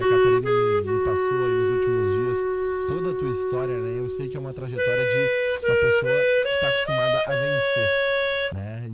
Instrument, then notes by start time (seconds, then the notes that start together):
clarinet
0.00 F#4
0.43 G#4
0.83 F#4
4.76 B4
5.62 A#4
6.04 B4
6.44 C#5
6.86 D#5
7.28 C#5